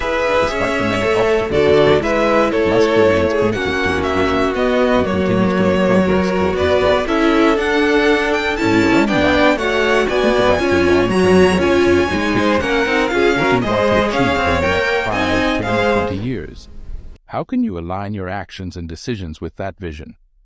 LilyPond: <<
  \new Staff \with { instrumentName = "violin" } { \time 4/4 \tempo 4 = 119 e''2. d''4 | e''4 cis''2 fis''4 | e''4 dis''4 cis''2~ | cis''4 d''4 e''4 fis''4~ |
fis''8 g''8 a''4 g''4 fis''4 | gis''2 ais''4 gis''4~ | gis''4 fis''4 f''4 dis''4 | f''4 g''4 gis''4 f''4 | }
  \new Staff \with { instrumentName = "violin" } { \time 4/4 b'4 cis''2 a'4 | b'4 a'4. gis'8 fis'4~ | fis'1 | ais'4 b'4 a'2~ |
a'2 d''4 cis''4 | d''4 cis''2.~ | cis''8 c''8 ais'4 gis'8 ais'8 c''4 | cis''2 dis''4 c''4 | }
  \new Staff \with { instrumentName = "viola" } { \time 4/4 gis'2 a'4 fis'4 | e'2. cis'4~ | cis'4 b4 ais2 | fis'2 e'4 d'4~ |
d'4 e'4 d'4 fis'4~ | fis'4 f'4 fis'4 f'4 | dis'4 cis'8 dis'8 f'8 fis'8 gis'4~ | gis'4 ais'4 dis'4 gis'4 | }
  \new Staff \with { instrumentName = "cello" } { \time 4/4 e'8 d'16 e'16 cis'4 a4 d4 | gis4 a2 ais4~ | ais4 b4 fis2~ | fis4 b4 cis'4 d'4~ |
d'4 cis'4 b4 a4 | b4 cis'4 fis4 cis'4 | gis4 ais8 c'8 cis'4 gis4 | cis'8 c'8 ais4 c'4 gis4 | }
>>